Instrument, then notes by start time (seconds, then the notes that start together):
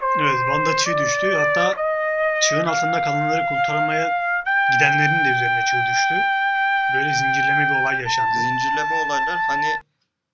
trumpet
0.00 C5
0.85 D5
1.76 D#5
2.66 F5
4.45 G5
8.04 A5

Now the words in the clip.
Evet, Van'da çığ düştü. Hatta çığın altında kalanları kurtarmaya gidenlerin de üzerine çığ düştü. Böyle zincirleme bir olay yaşandı. Zincirleme olaylar hani